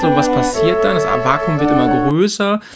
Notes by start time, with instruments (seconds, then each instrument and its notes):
0.00 tuba B3, viola D4, flute B4 G5
0.25 flute F#5
0.52 tuba A3, viola A4, flute C#5 E5
1.57 tuba D4, flute D5 F#5
1.86 flute C#5